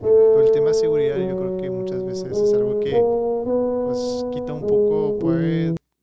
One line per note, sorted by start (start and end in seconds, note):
0.02 1.13 A3
1.13 2.29 F#3
2.30 2.88 G#3
2.91 3.45 A#3
3.45 4.60 B3
4.62 5.19 G#3
5.20 5.77 E3